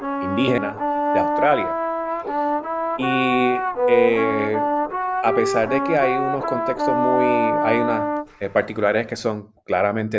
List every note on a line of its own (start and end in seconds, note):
0.00 0.75 C#4
0.78 1.50 D4
1.50 2.25 E4
2.26 2.62 D4
2.62 3.00 E4
3.01 3.75 F#4
3.75 4.12 B3
4.15 4.52 C#4
4.52 4.89 D4
4.90 5.25 F#4
5.25 5.63 G4
5.67 6.00 C#4
6.00 6.38 F#4
6.42 6.76 E4
6.76 8.26 D4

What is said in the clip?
indígenas de Australia. Y eh, a pesar de que hay unos contextos muy, hay unas eh, particulares que son claramente